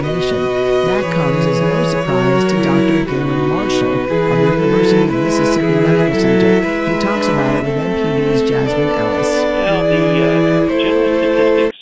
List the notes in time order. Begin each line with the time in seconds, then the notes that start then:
0.00 B2 F#4 B4 D#5
1.00 E3 G#4 C#5
2.04 F#3 F#4 A#4
2.57 E4
3.05 B2 D#4 F#4 B4
4.07 E3 E4 G#4
4.57 F#3 A4
5.08 G#3 B4 E5
5.60 E3 G#4
6.11 F#3 A4
6.62 G#3 B4
7.14 D4
7.63 A3 C4 A4
8.65 B3 D4 D5
9.66 E3 E4 G#4
10.68 A3 A4 C5